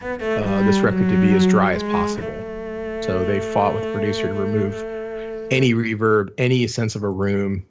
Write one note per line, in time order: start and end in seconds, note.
0.01 0.20 B3
0.20 0.41 A3
0.45 0.87 G3
0.87 1.73 F#3
1.73 2.16 G#3
2.21 5.66 A3